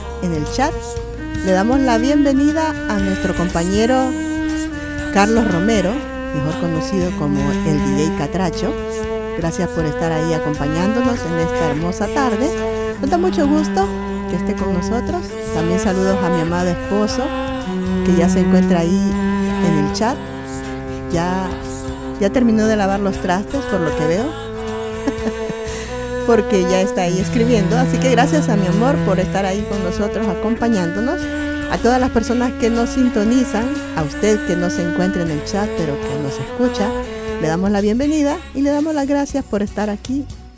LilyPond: \new Staff \with { instrumentName = "cello" } { \time 4/4 \tempo 4 = 51 ais4 dis'4 d'4 dis'4 | d'4 c'4 g4 a4 | b4 c'8 b8 a4 g4~ | g4 a8 b8 c'4 fis4 |
g4 c2. | b8 a4. b4 e4~ | e4 a4 d'4 cis'4~ | cis'4 d'4 a4 b8 a8 | }